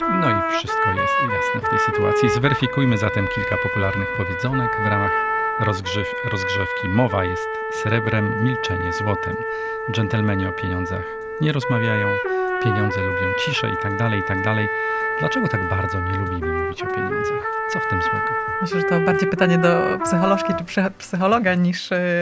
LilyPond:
\new Staff \with { instrumentName = "trumpet" } { \time 4/4 \tempo 4 = 93 e'4 a'8 cis''8 b'8 a'8 gis'8. a'16 | b'2. a'4~ | a'4 b'2 a'4~ | a'1~ |
a'2 b'4 fis'4 | b'4 a'2.~ | a'4. g'8 fis'8 gis'8 a'4~ | a'4 g'4 fis'4 e'4 | }